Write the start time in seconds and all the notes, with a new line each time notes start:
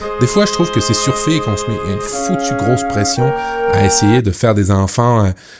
0.00 G#3 G#4 C5 D#5
2.09 C#4 C#5 F5
3.15 A#3 A#4 G5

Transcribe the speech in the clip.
Des fois, je trouve que c'est surfait et qu'on se met une foutue grosse pression à essayer de faire des enfants,